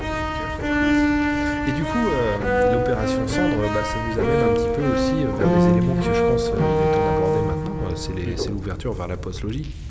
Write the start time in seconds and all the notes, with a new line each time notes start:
0.00 D#4
0.61 D4
1.81 D#4
2.42 B3
2.99 C4
3.32 D4
3.59 D#4
4.22 A#3
4.80 C4
5.42 F3
6.01 A#3
6.58 D#3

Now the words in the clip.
Donc, euh, Ouais. et du coup, euh, l'opération Cendre, bah, ça nous amène un petit peu aussi euh, vers des éléments que je pense euh, il est temps d'aborder maintenant. Euh, c'est l'ouverture vers la postlogie.